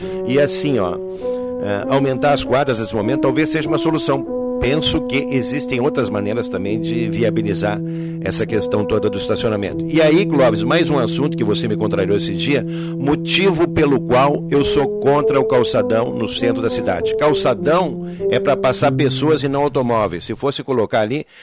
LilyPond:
\new Staff \with { instrumentName = "tuba" } { \time 4/4 \tempo 4 = 99 fis2 b4 c'4 | cis'4 dis'4 e'4 b4~ | b2. e4~ | e2 b2 |
e1~ | e1 | gis4 a4 b4 c'8 b8 | a8 g8 f4 g4 c4 | }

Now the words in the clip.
E assim, ó, é, aumentar as quadras nesse momento talvez seja uma solução. Penso que existem outras maneiras também de viabilizar essa questão toda do estacionamento. E aí, Clóvis, mais um assunto que você me contrariou esse dia, motivo pelo qual eu sou contra o calçadão no centro da cidade. Calçadão é para passar pessoas e não automóveis. Se fosse colocar ali,